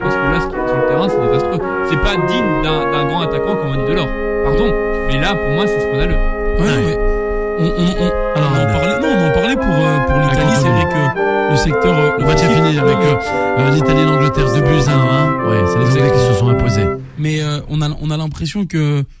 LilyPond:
<<
  \new Staff \with { instrumentName = "trumpet" } { \time 4/4 \tempo 4 = 113 ais'4 fis'4 gis'4 ais'4 | c''4 cis''4 dis''2~ | dis''1~ | dis''1 |
f''4 g''4 gis''4 g''4 | a''4 g''4 f''4 e''4 | f''2 e''4 d''4 | e''4 d''2 e''4 | }
  \new Staff \with { instrumentName = "horn" } { \time 4/4 fis'4 dis'4 f'4 fis'4~ | fis'4 f'4 ais'4 gis'4~ | gis'1~ | gis'2. c''4 |
cis''2 c''2~ | c''4 ais'4 a'4 g'4 | a'4 g'2 f'4 | e'4 a'4 g'2 | }
  \new Staff \with { instrumentName = "trombone" } { \time 4/4 cis'4 b2 cis'4 | dis'4 cis'2 c'4~ | c'1~ | c'2. gis'4~ |
gis'4 ais'4 e'8 f'4 e'8 | f'8 e'8 d'4 c'4 d'4 | c'4 d'4 c'4. b8 | c'2 b4 g4 | }
  \new Staff \with { instrumentName = "tuba" } { \time 4/4 fis4 b8 ais8 gis4 fis4 | f8 dis8 ais4 gis8 fis8 gis4~ | gis1~ | gis1 |
cis'4 c'8 ais8 c'2 | f4 g4 a4 ais4 | a4 b4 c'4 g4 | c4 f4 g4 c4 | }
>>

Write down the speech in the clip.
Parce que là, ce qu'il fait sur le terrain, c'est désastreux. C'est pas digne d'un grand attaquant comme on dit Delors. Pardon. Mais là, pour moi, c'est scandaleux. Ouais, Ouais. non, mais on, on, on, Alors, on en parlait. Non, on en parlait pour euh, pour l'Italie. C'est vrai que le secteur euh, Le match est fini avec euh, euh, l'Italie et l'Angleterre, 2 buts imposé 1. comme Hein. Ouais, c'est les Anglais qui se sont imposés. mais euh, on a on a l'impression que